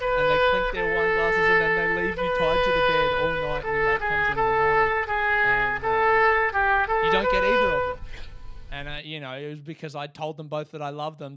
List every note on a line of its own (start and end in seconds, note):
0.00 0.72 B4
0.75 2.16 A4
2.16 3.61 B4
3.63 3.99 A4
4.00 4.35 G#4
4.35 5.07 A4
5.07 5.79 G#4
5.82 6.53 A4
6.53 6.87 G4
6.87 7.23 A4
7.23 7.95 B4